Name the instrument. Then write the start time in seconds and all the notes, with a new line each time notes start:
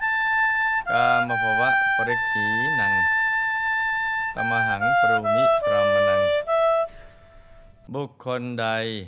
clarinet
0.00 A5
0.85 F5
1.27 G5
2.07 A5
4.36 G5
4.79 F5
5.22 E5
5.61 D5
6.46 E5